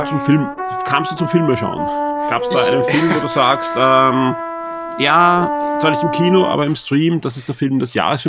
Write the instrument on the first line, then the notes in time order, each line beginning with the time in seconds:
trombone
0.00 C#4
0.57 F#4
1.17 E4
1.75 D4
2.36 B3
2.97 E4
5.39 D4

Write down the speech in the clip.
du zum Film, kamst du zum Filme schauen? Gab es da einen Film, wo du sagst, ähm, ja, zwar nicht im Kino, aber im Stream, das ist der Film des Jahres für